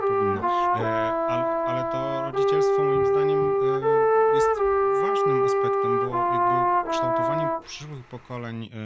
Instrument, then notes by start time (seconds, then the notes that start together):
trombone
0.00 G4
0.41 F4
0.81 E4
2.33 G4
3.81 A4
4.56 G4
6.12 F4
6.85 E4